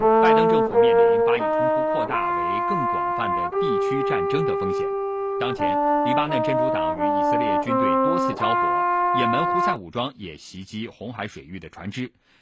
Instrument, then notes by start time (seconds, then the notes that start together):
trombone
0.00 A3
0.73 A#3
1.39 D#4
2.12 F4
3.51 G4
5.58 D4
6.28 D#4
6.97 D4
7.66 C4
8.40 F4